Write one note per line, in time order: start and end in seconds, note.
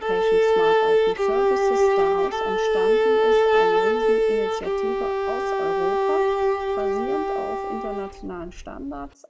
0.00 1.15 A4
1.17 2.30 G4
2.30 4.61 A4
4.64 8.10 G4